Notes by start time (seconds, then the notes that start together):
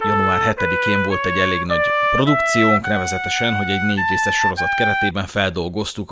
0.00 A4
0.57 B4
1.09 C#5
1.68 D5
2.25 E5
2.83 F#5
3.96 A5
4.56 G5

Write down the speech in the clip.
január 7-én volt egy elég nagy produkciónk, nevezetesen, hogy egy négy részes sorozat keretében feldolgoztuk